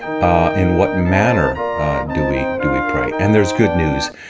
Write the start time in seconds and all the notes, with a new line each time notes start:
0.00 D#3 D#4 A#4 G5
0.54 D#4
0.76 D4
1.04 C4 C5 A5
1.54 A#3 F4 D5 A#5
2.06 C4 D#4 C5 A5
2.35 G5
2.58 D4 F4 F5
2.83 A#4
3.08 D#4 G5
3.34 C5
3.59 B3 D4 D5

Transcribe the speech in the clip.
Uh, in what manner uh, do we do we pray? And there's good news